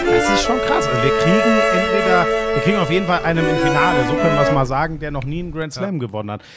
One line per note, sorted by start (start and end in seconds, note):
0.00 0.45 D4
0.00 0.21 F4
0.00 0.23 A4
0.00 0.43 F5
0.23 0.44 G4
0.23 0.42 B4
0.42 3.34 A3
0.42 3.14 A4
0.42 3.34 C#5
0.42 3.35 E5
3.14 3.35 G4
3.34 3.55 D4
3.34 3.56 F#4
3.34 4.37 B4
3.34 4.16 F#5
3.56 3.76 C#4
3.56 3.76 E4
3.76 4.18 B3
3.76 4.41 D4
4.16 4.40 G#3
4.16 4.58 E5
4.37 4.61 A#3
4.37 4.62 C#4
4.37 4.58 C#5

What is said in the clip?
Das ist schon krass. Also wir kriegen entweder, wir kriegen auf jeden Fall einen im Finale, so können wir es mal sagen, der noch nie einen Grand Slam gewonnen hat.